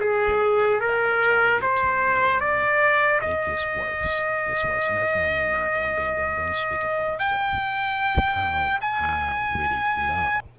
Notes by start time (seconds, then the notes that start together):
0.00 G#4
0.80 A#4
1.61 C5
2.40 D5
3.21 D#5
7.19 G5
8.81 G#5